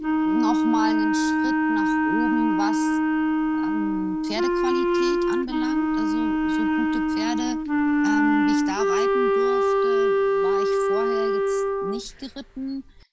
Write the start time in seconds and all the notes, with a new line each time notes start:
0.00 D#4
4.35 F4
5.48 D#4
7.66 D4
8.75 G4